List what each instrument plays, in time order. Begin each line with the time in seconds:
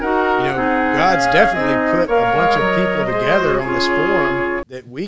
0.00 bassoon D#4, clarinet F#4, oboe A#4, flute F#5
0.54 bassoon C4, clarinet D#4, oboe G#4
1.04 bassoon C#4, clarinet C#4, flute F5
1.53 bassoon C4, clarinet D#4, flute D#5
2.06 bassoon A#3, clarinet A#4, oboe C#5, flute F5
2.36 bassoon G#3
2.58 bassoon F#3, flute D#5
3.06 bassoon G#3, clarinet G#4, oboe C5
3.35 clarinet F#4
3.59 bassoon C#3, clarinet F4, oboe G#4, flute C#5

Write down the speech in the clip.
you know, God's definitely put a bunch of people together on this forum that we